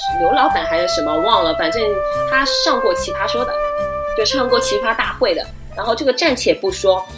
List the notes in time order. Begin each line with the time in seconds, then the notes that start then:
0.00 G5
0.60 E5
1.79 D5
2.44 C5
3.06 D5
4.29 C5